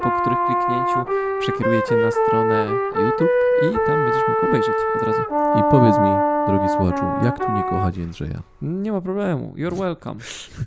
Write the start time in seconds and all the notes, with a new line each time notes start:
0.00 F4
1.07 G4
1.61 C5
1.88 A#4
2.13 A4
2.66 G4
2.94 A4
3.19 B4
3.73 A4
5.29 D4
6.87 C#4
7.39 F#4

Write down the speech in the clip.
po których kliknięciu przekierujecie na stronę YouTube i tam będziesz mógł obejrzeć od razu. I powiedz mi, drogi słuchaczu, jak tu nie kochać Jędrzeja? Nie ma problemu, you're welcome.